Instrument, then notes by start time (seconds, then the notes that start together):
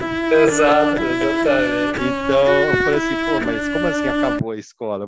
cello
0.00 E4
0.49 D4
0.97 E4
1.46 D4
1.97 C#4
2.46 F#4
2.93 E4
3.44 D4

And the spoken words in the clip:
Exato, exatamente. então, eu falei assim, pô, mas como assim acabou a escola?